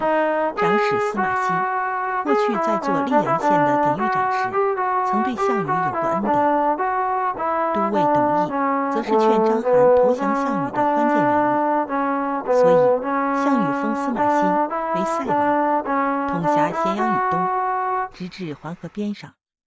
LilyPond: \new Staff \with { instrumentName = "trombone" } { \time 4/4 \tempo 4 = 106 dis'4 gis'4 fis'2 | gis'8 e'8 cis'8 d'16 e'16 d'4 fis'4 | g'8 fis'4 g'8 fis'8 e'8 d'4 | fis'4 e'4 d'4 cis'4 |
a4 b4 cis'4 d'4~ | d'4 cis'4 b4 cis'4~ | cis'4 d'4 e'4 d'4 | cis'4 d'8 e'8 fis'2 | }